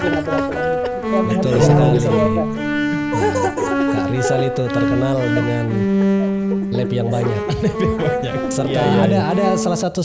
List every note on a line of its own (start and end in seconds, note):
0.00 0.25 D4
0.25 0.51 C#4
0.54 1.02 B3
1.02 1.54 A3
1.57 2.08 D3
2.08 2.56 A3
2.56 3.59 D4
3.63 4.14 C#4
4.14 4.65 B3
4.65 5.17 C#4
5.19 5.68 D4
5.68 7.23 G3
7.26 7.73 G#3
7.73 7.99 A3
8.01 8.26 B3
8.26 8.78 C4
8.81 9.32 G3
9.32 9.83 A3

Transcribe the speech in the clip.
cuma teman-teman itu yang Betul sekali. 12. Kak Rizal itu terkenal dengan lab yang banyak. banyak. Serta Iya, iya, ada iya. ada salah satu